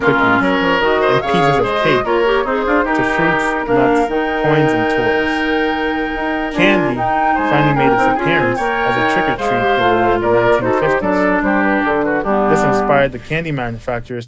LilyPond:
<<
  \new Staff \with { instrumentName = "flute" } { \time 4/4 \tempo 4 = 147 ais'4 cis''4 dis''4 f''4 | dis''4 cis''4 c''4 ais'4~ | ais'4 f''4 g''2~ | g''1 |
gis''4 g''4 gis''4 g''4 | gis''4 g''2 f''4~ | f''4 d''4 c''4 d''4 | c''8 b'8 a'8 b'8 g'2 | }
  \new Staff \with { instrumentName = "oboe" } { \time 4/4 f'4 ais'4. c''8 cis''4 | c''4 ais'4 dis'8 f'8 g'4~ | g'4 ais'2.~ | ais'1~ |
ais'2 c''4 ais'4 | gis'4 cis''2 c''4~ | c''4 ais'4 a'8 g'8 a'4 | g'4. fis'8 d'2 | }
  \new Staff \with { instrumentName = "clarinet" } { \time 4/4 cis'2 fis'4 gis'4~ | gis'8 fis'8 f'8 g'8 gis'4 dis'4~ | dis'4 d'4 dis'2~ | dis'1 |
f'4 dis'2 cis'8 dis'8 | f'4 ais'2 gis'8 g'8 | f'2 fis'8 g'8 d'4~ | d'2 b2 | }
  \new Staff \with { instrumentName = "bassoon" } { \time 4/4 ais8 gis8 fis8 f8 dis4 cis4 | gis4 ais4 c'8 d'8 dis'4~ | dis'4 ais4 dis2~ | dis2. dis'4 |
d'4 dis'4 gis4 ais8 c'8 | cis'8 c'8 ais4 dis'4 gis4 | a4 ais4 dis'4 fis4 | g4 d4 g2 | }
>>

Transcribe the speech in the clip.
cookies and pieces of cake to fruits, nuts, coins, and toys. Candy finally made its appearance as a trick or treat giveaway in the 1950s. This inspired the candy manufacturers